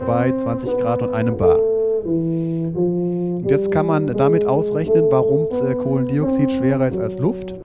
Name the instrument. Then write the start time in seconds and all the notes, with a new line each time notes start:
tuba
0.00 C4
0.66 B3
1.40 A3
2.04 E3
2.75 F3
3.44 G3
4.13 G#3
4.86 A3
5.50 B3
6.21 C4
6.91 F#3